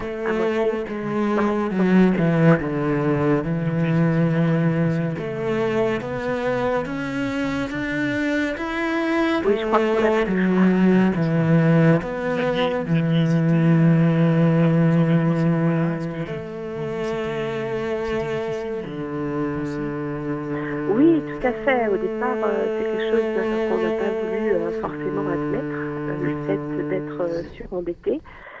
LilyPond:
\new Staff \with { instrumentName = "cello" } { \time 4/4 \tempo 4 = 70 a4 gis4 fis8 e8 d4 | e2 a4 b4 | cis'4 d'4 e'4 a4 | fis4 e4 b4 e4~ |
e2. a4~ | a2 d2~ | d4 a2.~ | a4 d2. | }